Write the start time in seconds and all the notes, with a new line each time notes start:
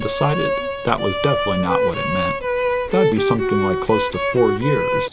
0.00 C#5
0.97 D5
1.67 B4
1.93 C#5
2.40 B4
2.91 A4
3.16 G4
3.38 F#4
3.88 B4
4.13 C#5
4.35 F#4
4.60 B4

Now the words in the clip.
decided that was definitely not what it meant. That would be something like close to four years.